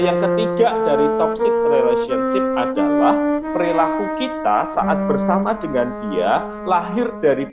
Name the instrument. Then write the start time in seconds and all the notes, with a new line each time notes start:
bassoon
0.00 F3
0.68 A3
1.38 A#3
2.07 C4
2.75 D4
3.41 D#4
4.81 G3
5.45 G#3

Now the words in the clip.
yang ketiga dari toxic relationship adalah perilaku kita saat bersama dengan dia lahir dari